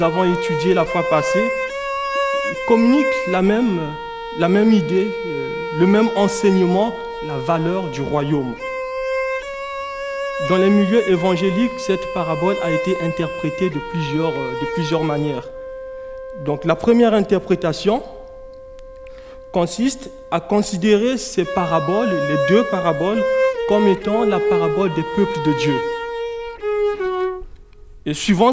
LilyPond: \new Staff \with { instrumentName = "violin" } { \time 4/4 \tempo 4 = 70 ais'4 c''4 cis''4 c''4 | ais'1~ | ais'2 c''4 cis''4~ | cis''4 c''2. |
ais'2 c''2~ | c''1~ | c''4 cis''2 c''8 ais'8 | gis'4 ais'2 gis'8 fis'8 | }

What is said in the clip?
avons étudié la fois passée communiquent la même la même idée, euh, le même enseignement, la valeur du royaume. Dans les milieux évangéliques, cette parabole a été interprétée de plusieurs, euh, de plusieurs manières. Donc la première interprétation consiste à considérer ces paraboles, les deux paraboles, comme étant la parabole des peuples de Dieu. Et suivant